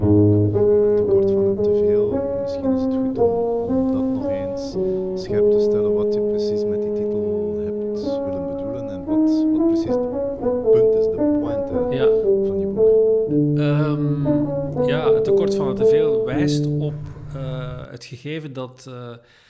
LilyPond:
\new Staff \with { instrumentName = "tuba" } { \time 4/4 \tempo 4 = 114 gis,4 gis4 g4 gis4 | cis'4 c'4 ais4 c'4 | cis'4 fis4 gis2~ | gis2.~ gis16 cis'8.~ |
cis'4~ cis'16 dis'4 e'8 b8 cis'8 b16~ | b16 a4 d'8 cis'8 b8 a8 g8.~ | g16 a4 d4.~ d16 d'8 cis'8 | b8 a8 g4 a4 d4 | }